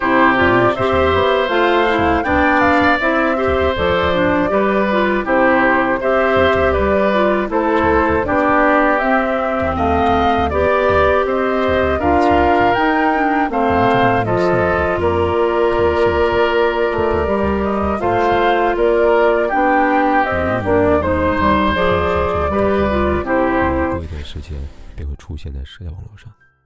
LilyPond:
<<
  \new Staff \with { instrumentName = "flute" } { \time 4/4 \tempo 4 = 80 c''8 d''8 e''4 f''4 g''8 f''8 | e''4 d''2 c''4 | e''4 d''4 c''4 d''4 | e''4 f''4 d''4 dis''4 |
f''4 g''4 f''4 dis''4 | d''2.~ d''8 dis''8 | f''4 d''4 g''4 dis''8 d''8 | c''4 d''2 c''4 | }
  \new Staff \with { instrumentName = "oboe" } { \time 4/4 g'4 c''2 d''4~ | d''8 c''4. b'4 g'4 | c''4 b'4 a'4 g'4~ | g'4 dis''4 d''4 c''4 |
ais'2 c''4 a'4 | ais'1 | c''4 ais'4 g'2 | c''2 b'4 g'4 | }
  \new Staff \with { instrumentName = "clarinet" } { \time 4/4 e'8 f'8 g'4 f'8 e'8 d'4 | e'8 g'8 a'8 d'8 g'8 f'8 e'4 | g'4. f'8 e'4 d'4 | c'2 g'2 |
f'4 dis'8 d'8 c'4 f'4~ | f'2. g'4 | f'2 d'4 c'8 d'8 | dis'4 gis'4 g'8 f'8 e'4 | }
  \new Staff \with { instrumentName = "bassoon" } { \time 4/4 c4 c'8 b8 a4 b4 | c'4 f4 g4 c4 | c'4 g4 a4 b4 | c'4 a4 b4 c'4 |
d'4 dis'4 a4 f4 | ais2~ ais8 a8 g4 | a4 ais4 b4 c'8 ais8 | gis8 g8 f4 g4 c4 | }
>>